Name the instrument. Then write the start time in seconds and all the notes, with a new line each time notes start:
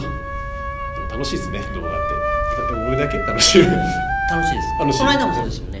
flute
0.01 C#5
1.82 D5
2.73 E5
3.63 F#5
4.08 G5
4.54 A5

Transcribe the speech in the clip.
でも楽しいですね、動画って。でも俺だけ楽しい？楽しいです。楽しの間もそうですよね。